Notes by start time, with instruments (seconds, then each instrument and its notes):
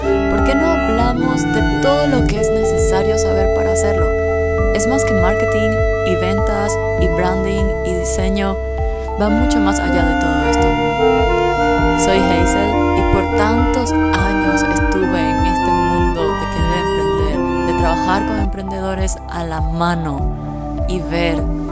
0.00 tuba G3, clarinet C#4, saxophone A4, violin E5
0.58 tuba F#3
1.13 tuba E3, clarinet D4, violin F#5
1.73 tuba D3
2.31 tuba A3, clarinet C#4, violin E5
9.24 clarinet D4, tuba D4, violin F5
9.83 tuba C4
10.40 tuba A#3, saxophone A#4
10.95 tuba A3, clarinet C4
11.26 clarinet F4
11.55 tuba A#3, clarinet D4
12.11 tuba C4, clarinet D#4
12.69 tuba D4, clarinet F4
13.27 tuba A#3, clarinet D4
13.85 tuba D#4, clarinet D#4, violin G5
14.43 tuba D4
15.00 tuba C4, saxophone D#5, violin A5
15.58 clarinet F4
16.15 tuba G3, clarinet G4, violin A#5
17.30 tuba C4, clarinet F4, violin A5
17.88 clarinet D#4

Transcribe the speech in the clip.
¿Por qué no hablamos de todo lo que es necesario saber para hacerlo? Es más que marketing y ventas y branding y diseño, va mucho más allá de todo esto. Soy Hazel y por tantos años estuve en este mundo de querer emprender, de trabajar con emprendedores a la mano y ver